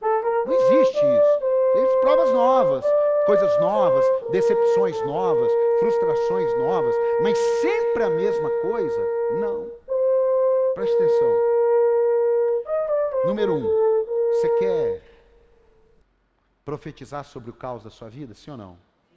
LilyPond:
\new Staff \with { instrumentName = "horn" } { \time 4/4 \tempo 4 = 128 a'8 ais'8 c''4 d''4 c''4~ | c''2 d''2 | c''4 ais'4. a'8 ais'4~ | ais'1~ |
ais'1~ | ais'4 c''2 ais'4~ | ais'2. dis''8 d''8 | c''8 ais'8 a'4 ais'2 | }